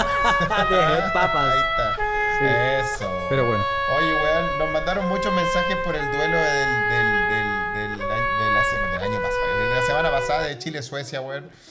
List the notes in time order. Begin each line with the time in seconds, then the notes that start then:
0.00 C#5
0.49 D#5
0.97 E5
1.97 G#4
3.00 C#5
4.99 C5
5.97 G#4
7.99 C#5
9.00 B4